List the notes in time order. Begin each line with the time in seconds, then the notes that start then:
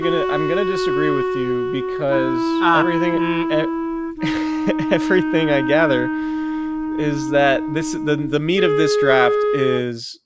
0.00 F#4
2.08 E4
4.14 D#4
8.54 G#4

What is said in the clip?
gonna I'm gonna disagree with you because Ah, everything mm. e- everything I gather is that this the the meat of this draft is